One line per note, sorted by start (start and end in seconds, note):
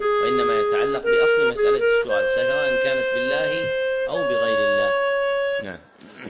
0.00 1.00 G#4
1.03 1.54 A#4
1.55 1.78 G#4
1.78 2.04 A#4
2.07 4.11 C5
4.11 5.65 C#5